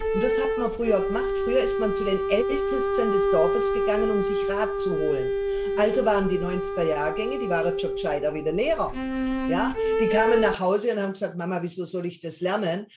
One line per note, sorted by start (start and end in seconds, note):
0.00 0.81 A4
0.84 8.93 G4
8.93 9.74 C4
9.74 10.55 A4